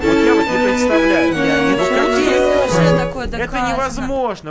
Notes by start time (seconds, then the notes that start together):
0.00 C#4 E4 A4 A5
0.46 B3 D#4 B4
0.90 E4 G#5
1.31 A#3 C#4 C#5 F#5
1.77 F#4 E5
2.22 B3 B4 D#5
2.67 E3 G#4 C#5